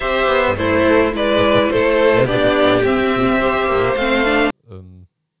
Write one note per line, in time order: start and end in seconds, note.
0.00 0.27 C4
0.00 0.57 G4
0.00 0.56 C5
0.00 0.56 E5
0.27 0.55 B3
0.56 1.12 A3
0.56 1.14 E4
0.56 1.11 A4
0.56 1.13 C5
1.11 1.69 G#3
1.11 2.24 E4
1.11 1.72 B4
1.11 1.69 D5
1.69 2.24 A3
1.69 2.25 A4
1.69 2.26 C5
2.24 2.81 B3
2.24 2.83 D4
2.24 3.39 G4
2.24 2.83 D5
2.84 3.40 C4
2.84 3.66 C4
2.84 3.95 E5
3.40 3.96 G4
3.40 4.50 C5
3.66 3.94 A#3
3.95 4.50 A3
3.95 4.24 C4
3.95 4.50 F5
4.24 4.50 D4